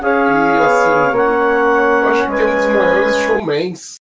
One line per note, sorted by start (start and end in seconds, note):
0.00 0.57 C#4
0.00 1.12 G#4
0.00 2.29 C#5
0.00 1.16 F5
0.57 1.11 B3
1.11 2.25 A#3
1.11 3.39 C#4
1.11 2.29 F#5
2.27 3.40 G#3
2.27 3.40 B4
2.27 3.40 G#5